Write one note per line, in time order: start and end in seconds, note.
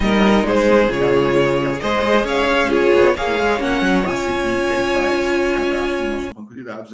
0.00 0.43 G3
0.00 0.88 D#4
0.00 0.46 A#4
0.00 0.45 D#5
0.43 0.88 G#3
0.43 1.81 G#4
0.43 0.91 C5
0.88 1.79 C#3
0.88 1.79 F4
0.88 1.80 C#5
1.80 2.23 G#3
1.80 2.69 G#4
1.80 2.25 C5
1.80 2.25 D#5
2.23 2.91 C#4
2.23 2.68 C#5
2.23 2.72 F5
2.68 3.14 F4
2.68 3.13 G#4
2.68 3.16 C#5
2.94 3.16 B3
3.15 3.39 A#3
3.15 3.59 G#4
3.15 6.30 C#5
3.15 3.61 F5
3.39 3.59 G#3
3.59 3.81 A#3
3.59 4.04 C#4
3.59 4.06 F#5
3.81 4.04 F#3
4.04 6.31 C#4
4.04 6.30 F4
4.04 6.32 G#5